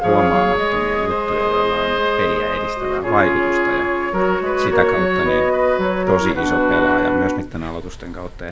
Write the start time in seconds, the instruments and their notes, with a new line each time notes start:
0.00 bassoon F3, clarinet G#4, oboe C#5, flute F5
0.31 bassoon F#3
0.57 bassoon G#3, flute D#5
1.09 oboe C5
2.76 clarinet F#4
3.02 bassoon C#3, clarinet F4, oboe G#4, flute C#5
4.12 bassoon F#3, clarinet F#4, oboe A#4
4.41 bassoon G#3, oboe B4
4.70 bassoon A#3, oboe C#5
4.96 bassoon F#3
5.23 bassoon B3, flute D#5
5.52 oboe B4
5.77 bassoon F#3, flute C#5
6.06 oboe A#4
6.18 clarinet E4
6.34 bassoon B2, clarinet D4, oboe F#4, flute B4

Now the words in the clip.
huomaamattomia juttuja, joilla on peliä edistävää vaikutusta ja sitä kautta niin tosi iso pelaaja myös niiden aloitusten kautta ja